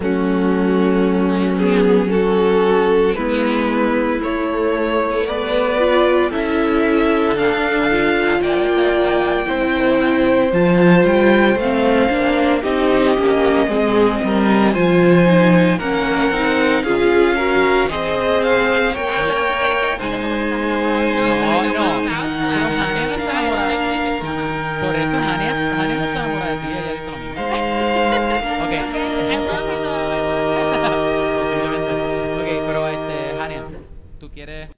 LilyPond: <<
  \new Staff \with { instrumentName = "violin" } { \time 4/4 \tempo 4 = 57 fis'4. gis'8 a'4 b'4 | cis''4 d''4 e''4 f''4 | g''2 a''8 g''8 f''4 | dis''2 gis''4 fis''4 |
f''4 dis''8 f''8 g''4 gis''4~ | gis''4 fis''4 f''4 g''4~ | g''2 f''4. dis''8~ | dis''1 | }
  \new Staff \with { instrumentName = "violin" } { \time 4/4 cis'2 fis'4 e'4~ | e'4 b'4 a'2 | d''4 c''2. | g'4 gis'8 ais'8 c''4 ais'4 |
gis'8 ais'8 c''4 cis''4 c''4~ | c''4 ais'2.~ | ais'2 c''4 ais'4~ | ais'1 | }
  \new Staff \with { instrumentName = "viola" } { \time 4/4 a4. b8 cis'4 b4 | a4. f'8 e'4 d'8 f'8~ | f'4 e'4 f'4 c'8 d'8 | dis'8 cis'8 c'4 f'8 dis'8 cis'8 dis'8 |
f'8 fis'8 gis'4 ais'4 dis'4~ | dis'2 d'4 dis'4~ | dis'2. d'4 | g'1 | }
  \new Staff \with { instrumentName = "cello" } { \time 4/4 fis2. gis4 | a4 b4 cis'4 d'4 | ais4 c'4 f8 g8 a8 ais8 | c'8 ais8 gis8 g8 f4 ais8 c'8 |
cis'4 c'4 ais4 gis4~ | gis4 dis4 ais4 dis4~ | dis2 gis4 ais4 | dis1 | }
>>